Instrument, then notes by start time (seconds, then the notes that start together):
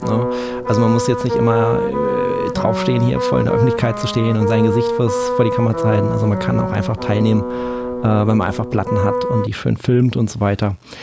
bassoon
0.00 B2
0.63 B3
1.28 A#3
1.91 B3
2.53 F#3
3.13 B3
3.47 A#3
3.78 G#3
4.38 A#3
5.04 B3
5.71 E3
6.31 F#3
6.95 B2
8.84 B3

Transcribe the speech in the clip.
Ne? Also man muss jetzt nicht immer äh, draufstehen, hier voll in der Öffentlichkeit zu stehen und sein Gesicht fürs, vor die Kamera zu halten. Also man kann auch einfach teilnehmen, äh, wenn man einfach Platten hat und die schön filmt und so weiter.